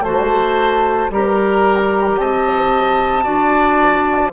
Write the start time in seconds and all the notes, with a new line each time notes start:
0.00 A3 F#4 C5 A5
1.10 G3 G4 A#4 A#5
2.17 C4 D#5 A5
3.23 D4 F#4 D5